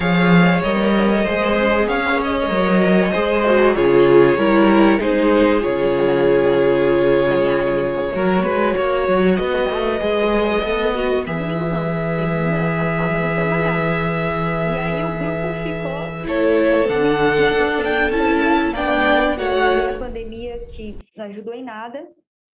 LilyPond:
<<
  \new Staff \with { instrumentName = "violin" } { \time 4/4 \tempo 4 = 96 f''4 dis''2 f''8 dis''8~ | dis''2 cis''2 | c''4 cis''2.~ | cis''2. dis''4~ |
dis''2 e''2~ | e''1~ | e''2 cis''4 fis''4~ | fis''8 g''8 a''4 g''4 fis''4 | }
  \new Staff \with { instrumentName = "violin" } { \time 4/4 cis''2 c''4 cis''4~ | cis''4 c''4 gis'4 ais'4 | gis'1~ | gis'4 ais'8 b'8 cis''4 b'4~ |
b'1~ | b'1~ | b'2 a'2~ | a'2 d''4 cis''4 | }
  \new Staff \with { instrumentName = "viola" } { \time 4/4 gis'4 ais'4 gis'2 | ais'4 gis'8 fis'8 f'4 e'4 | dis'4 f'2.~ | f'4 fis'2. |
gis'4 a'8 fis'8 gis'2~ | gis'1~ | gis'2 e'4 d'4~ | d'4 e'4 d'4 fis'4 | }
  \new Staff \with { instrumentName = "cello" } { \time 4/4 f4 g4 gis4 cis'4 | fis4 gis4 cis4 g4 | gis4 cis2.~ | cis4 fis8 gis8 ais8 fis8 b8 a8 |
gis4 b4 e2~ | e1~ | e2 a4 d4 | d'4 cis'4 b4 a4 | }
>>